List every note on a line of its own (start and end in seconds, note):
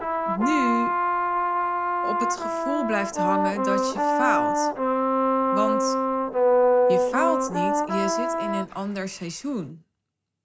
0.00 0.39 E4
0.41 2.38 F4
2.38 3.14 E4
3.14 3.54 D4
3.55 3.95 C4
3.96 4.75 D4
4.75 6.32 C4
6.32 7.11 B3
7.11 7.50 C4
7.53 7.88 D4
7.88 8.67 E4